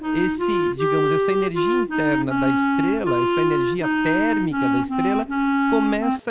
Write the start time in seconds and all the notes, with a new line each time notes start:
0.00 D#4
0.37 F4
0.76 G4
1.52 F4
1.87 D#4
2.26 C#4
3.03 F4
3.78 D#4
4.48 C#4
4.86 C4
5.27 C#4
5.98 C4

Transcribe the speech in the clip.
esse, digamos, essa energia interna da estrela, essa energia térmica da estrela, começa